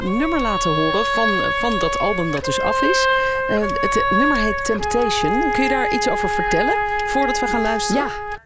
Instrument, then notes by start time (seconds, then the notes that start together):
oboe
0.00 C#5
2.42 C5
3.60 C#5
4.78 G#4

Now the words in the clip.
nummer laten horen van, van dat album dat dus af is. Eh, het nummer heet Temptation. Kun je daar iets over vertellen voordat we gaan luisteren? Ja.